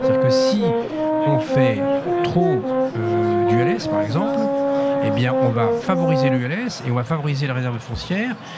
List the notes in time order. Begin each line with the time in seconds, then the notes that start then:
0.00 C4
0.59 A#3
0.89 D#4
1.46 C4
1.73 C#4
2.04 F4
2.35 F#4
2.61 C4
2.92 F4
3.80 D#4
4.07 C#4
5.24 C4
5.52 A#3
5.84 C4